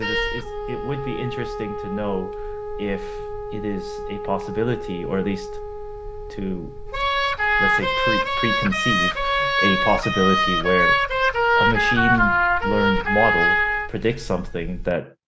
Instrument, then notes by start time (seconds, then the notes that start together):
oboe
0.00 A#4
0.42 G#4
6.92 C#5
7.38 G#4
7.81 C5
8.25 C#5
8.71 D#5
9.15 C#5
10.02 D#5
10.64 C#5
11.09 C5
11.34 A#4
11.74 G#4
11.95 F#4
12.17 F4
12.60 A#4
13.04 G#4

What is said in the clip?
it is, is it would be interesting to know if it is a possibility or at least to let's say pre preconceive a possibility where a machine learned model predicts something that